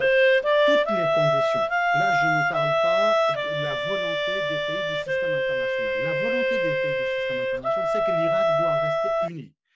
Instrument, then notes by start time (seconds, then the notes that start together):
clarinet
0.00 C5
0.43 D5
0.85 E5
1.69 F5
2.53 E5
3.35 D5
5.06 C5
7.63 E5